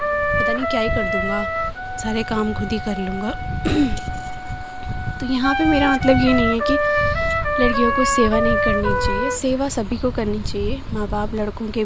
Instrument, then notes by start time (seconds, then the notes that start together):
trumpet
0.00 D5
0.61 E5
1.74 F#5
5.42 G5
6.01 F#5
6.26 E5
6.59 D5
7.14 E5
7.44 D5
7.72 C#5
8.31 D5
8.83 B4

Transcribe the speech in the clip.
पता नहीं क्या ही कर दूँगा। सारे काम खुद ही कर लूँगा। तो यहाँ पे मेरा मतलब ये नहीं है कि लड़कियों को सेवा नहीं करनी चाहिए। सेवा सभी को करनी चाहिए। माँ बाप लड़कों के